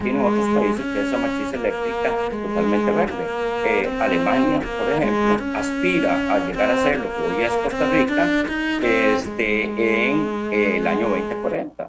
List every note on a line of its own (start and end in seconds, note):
0.00 0.77 G#3
0.77 1.54 C#4
1.54 2.31 A#3
2.31 3.08 G#3
3.09 3.84 A#3
3.84 4.61 C4
4.63 5.01 A#3
5.01 5.38 G#3
5.38 6.54 C#4
6.54 6.93 C4
6.95 7.71 A#3
7.71 8.08 C4
8.08 8.46 D4
8.48 8.82 D#4
8.82 9.20 C4
9.24 11.55 G#3